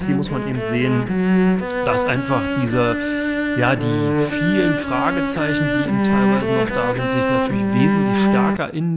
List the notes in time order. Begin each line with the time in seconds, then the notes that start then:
0.00 F#3
0.28 G#3
0.55 A3
0.80 G#3
1.08 F#3
1.59 B3
2.14 C#4
2.69 D4
3.77 D3
4.29 D4
4.82 C#4
5.37 D4
5.88 G3
6.40 A3
6.69 B3
6.97 C4
7.50 G3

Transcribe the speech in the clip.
Hier muss man eben sehen, dass einfach diese ja, die vielen Fragezeichen, die eben teilweise noch da sind, sich natürlich wesentlich stärker in